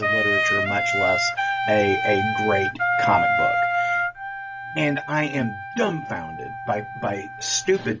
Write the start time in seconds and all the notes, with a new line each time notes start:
0.01 D#5
0.65 F5
1.36 G5
2.78 F5
4.13 G5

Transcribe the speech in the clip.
of literature, much less a a great comic book. And I am dumbfounded by by stupid